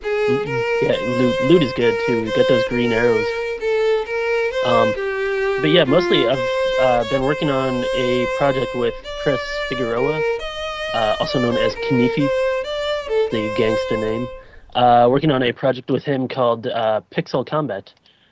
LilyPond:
\new Staff \with { instrumentName = "violin" } { \time 4/4 \tempo 4 = 133 gis'4 ais'4 c''2 | ais'4 c''4 ais'2 | a'4 ais'4 c''4 g'4~ | g'4 f'4 c''4. cis''8 |
c''1 | d''2 ais'4 dis''4~ | dis''4 d''8 c''8 ais'4 c''4 | d''4 a'8 c''2~ c''8 | }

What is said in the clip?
looting. Yeah, loot loot is good too. You get those green arrows. Um, but yeah, mostly I've uh, been working on a project with Chris Figueroa, uh, also known as Knifi, the gangster name. Uh, working on a project with him called uh, Pixel Combat,